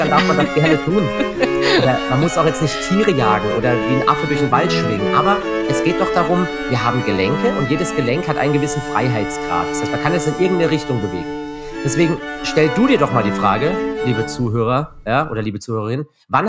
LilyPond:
<<
  \new Staff \with { instrumentName = "violin" } { \time 4/4 \tempo 4 = 133 fis''4 f''4 dis''4 cis''4 | fis''2 e''4 dis''4 | cis''4 fis''4 e''4 d''4 | cis''8 d''8 e''4 fis''2 |
e''2 fis''2~ | fis''1~ | fis''2 a''4 fis''4~ | fis''4 e''2 fis''4 | }
  \new Staff \with { instrumentName = "violin" } { \time 4/4 cis''2 c''4 gis'4 | cis''4 dis''4. cis''4 c''8 | a'2 gis'4 a'8 b'8 | a'2. b'4~ |
b'4 a'2.~ | a'1~ | a'1 | b'2 a'2 | }
  \new Staff \with { instrumentName = "viola" } { \time 4/4 ais'4 gis'4. fis'8 f'4 | cis'4 gis'2 a'8 gis'16 fis'16 | e'4 d'8 cis'8 b4 fis'4 | e'4. cis'8 d'2~ |
d'4 cis'4 d'2~ | d'1~ | d'2 e'4 d'4~ | d'2 cis'4 a4 | }
  \new Staff \with { instrumentName = "cello" } { \time 4/4 fis4 cis'4 gis4 cis4 | ais4 c'4 cis'4 fis8 gis8 | a4 d4 e4 fis8 gis8 | a8 b8 cis'8 a8 d'8 cis'8 b8 a8 |
g4 a4 d2~ | d1~ | d2 cis'4 d'8 cis'8 | b8 a8 g4 a4 d4 | }
>>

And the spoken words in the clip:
dann darf man das gerne tun. Oder man muss auch jetzt nicht Tiere jagen oder wie ein Affe durch den Wald schwingen. Aber es geht doch darum, wir haben Gelenke und jedes Gelenk hat einen gewissen Freiheitsgrad. Das heißt, man kann es in irgendeine Richtung bewegen. Deswegen stell du dir doch mal die Frage, liebe Zuhörer, ja, oder liebe Zuhörerin, wann